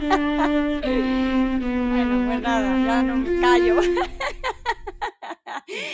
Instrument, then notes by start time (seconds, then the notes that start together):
viola
0.00 D4
0.83 C4
1.61 B3
2.43 C4
3.25 F4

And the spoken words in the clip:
Bueno, pues nada, ya no me callo.